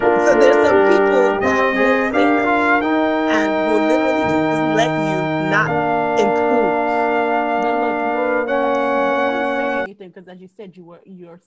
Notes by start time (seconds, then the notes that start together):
0.00 A#3 D4 F4 A#4
0.33 A3
0.68 G3 G4
1.40 C4 D#5
1.75 G#4 C5
2.10 D4 G4 A#4 F5
2.44 F4
2.81 D#4 G5
4.25 D#3
5.66 A#3 D4 F5
8.14 B4
8.46 C#4 C#5 F#5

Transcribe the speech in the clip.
so there's some people that won't say nothing and will literally just let you not improve. But look, uh, uh, they won't say anything because, as you said, you were you're